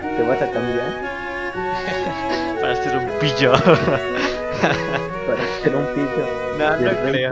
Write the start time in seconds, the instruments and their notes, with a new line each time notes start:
0.00 tuba D#4, cello F#4, violin A#4, flute F#5
0.26 tuba C#4
0.52 tuba B3, violin D#5, flute G#5
1.01 tuba C#4, cello F4, violin C#5
1.52 tuba F#3, cello F#4, flute A5
1.82 flute G#5
2.04 tuba C#4, cello E4
2.28 tuba B3
2.53 tuba A3, cello F#4, flute F#5
3.06 tuba G#3, cello G#4, violin B4, flute E5
3.55 tuba A#3, cello F#4, violin C#5
4.08 tuba B3, flute D#5
4.32 cello G#4, violin B4
4.43 cello A4
4.59 tuba E3, cello G#4, flute C#5
5.09 tuba F#3, cello F#4, violin A#4
5.58 tuba B3, violin B4, flute D#5
6.10 tuba A#3
6.63 tuba G#3, cello G#4, flute E5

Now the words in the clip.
¿Te vas a cambiar? para ser un pillo. Para ser un pillo no, no del Rey creo.